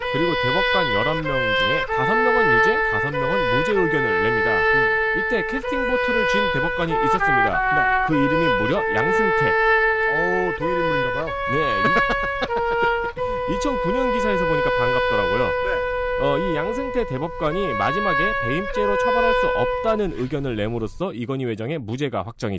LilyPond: \new Staff \with { instrumentName = "oboe" } { \time 4/4 \tempo 4 = 96 b'2 c''4 a'4~ | a'4 b'4 a'2~ | a'4 b'2 a'8 g'8 | fis'4 b'4 a'2~ |
a'4 b'4 cis''2 | ais'4 b'2.~ | b'1 | cis''2 b'2 | }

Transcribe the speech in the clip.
그리고 대법관 11명 중에 5명은 유죄, 5명은 무죄 의견을 냅니다. 음. 이때 캐스팅 보트를 쥔 대법관이 있었습니다. 네. 그 이름이 무려 양승태. 어, 동일 인물인가 봐요. 네. 이, 2009년 기사에서 보니까 반갑더라고요. 네. 어, 이 양승태 대법관이 마지막에 배임죄로 처벌할 수 없다는 의견을 내므로써 이건희 회장의 무죄가 확정이